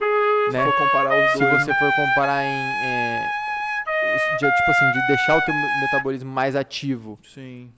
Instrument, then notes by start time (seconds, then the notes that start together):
trumpet
0.00 G#4
0.57 C#5
1.09 D#5
1.39 F5
1.68 G5
2.22 G#5
3.86 D#5
4.42 F5
4.93 F#5
5.47 G#5